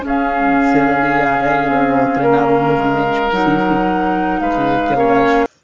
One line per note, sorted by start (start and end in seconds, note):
0.00 3.27 C#4
0.00 1.66 C#4
0.00 2.22 G#4
0.00 3.32 F5
1.67 2.21 C4
2.21 2.75 A#3
2.21 4.40 A#4
2.76 3.31 G#3
3.31 4.40 F#3
3.31 4.95 D#4
3.31 4.40 F#5
4.40 4.94 G#3
4.40 4.96 B4
4.40 5.46 F5
4.94 5.46 A#3
4.94 5.46 C#4
4.94 5.46 C#5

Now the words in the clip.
de ser ali à regra ou treinar um movimento específico que aquele gajo